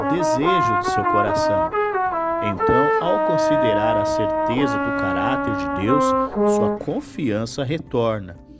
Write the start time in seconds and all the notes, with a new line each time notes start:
0.00 C#4
0.18 D#4
0.44 F4
0.84 F#4
1.04 F4
1.27 D#4
1.72 G#4
1.93 F#4
2.12 E4
2.59 A4
3.03 D#4
4.59 C#4
5.85 C4
6.35 G#3